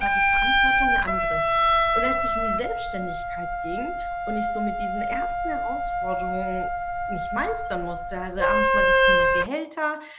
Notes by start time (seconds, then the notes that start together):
0.00 G5
1.06 E5
2.62 F5
8.39 C5